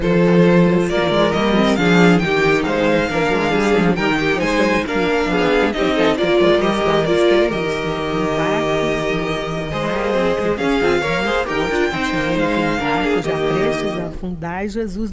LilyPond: <<
  \new Staff \with { instrumentName = "violin" } { \time 4/4 \tempo 4 = 136 c''2 d''4 dis''4 | f''4 g''4 f''2~ | f''4 g''4 gis''4 f''4~ | f''4 dis''4 d''4 dis''4 |
d''4 dis''2.~ | dis''1 | f''2 g''2 | f''2 dis''2 | }
  \new Staff \with { instrumentName = "violin" } { \time 4/4 a'2 ais'2 | gis'4 g'4 c''4 ais'4 | gis'4 ais'8 g'8 c''4 ais'4 | gis'4 g'8 a'8 ais'2~ |
ais'1~ | ais'2 c''2 | gis'4 cis''8 c''8 ais'4 c''4~ | c''4 ais'8 gis'8 g'2 | }
  \new Staff \with { instrumentName = "viola" } { \time 4/4 f'2. ais8 c'8 | d'4 dis'2 d'4~ | d'4 dis'2 d'4~ | d'4 dis'4 f'4 g'4 |
f'4 g'2.~ | g'2 gis'2 | cis'8 f'8 ais'8 gis'8 g'8 f'8 dis'4~ | dis'4 d'4 ais2 | }
  \new Staff \with { instrumentName = "cello" } { \time 4/4 f2 ais8 gis8 g4 | f4 dis4 gis4 ais8 gis8 | g8 f8 dis4 gis4 ais4 | b4 c'4 ais8 gis8 g8 gis8 |
ais4 dis2.~ | dis2 gis8 ais8 c'8 gis8 | cis'8 c'8 ais4 dis'8 d'8 c'8 ais8 | gis4 ais4 dis2 | }
>>